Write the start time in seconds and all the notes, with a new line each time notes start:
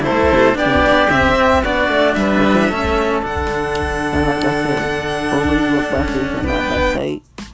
0.00 A3 E4 A4 C5
0.53 B3 D4 G4 D5
1.09 C4 E5
1.62 B3 D4 F#4 D5
1.88 A3
2.14 G3 B4 E5
2.68 A3 C#4 A4
3.22 D3 D4 F#5
5.38 D4
5.91 C#4
6.43 B3 B4 G5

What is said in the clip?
how prayer changes things. Okay? And like I said, always walk by faith and not by sight.